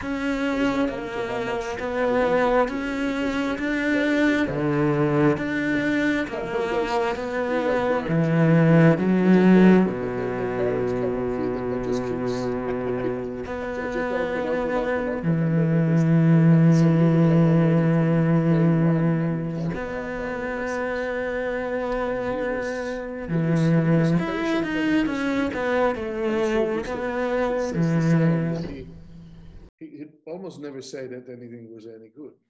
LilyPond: \new Staff \with { instrumentName = "cello" } { \time 4/4 \tempo 4 = 67 cis'4 ais4 b4 cis'4 | d'4 d4 d'4 ais4 | b4 e4 fis4 b,4~ | b,2. b4~ |
b4 e2.~ | e2 b2~ | b2 e4 e'8 dis'8 | cis'8 b8 a4 b4 e4 | }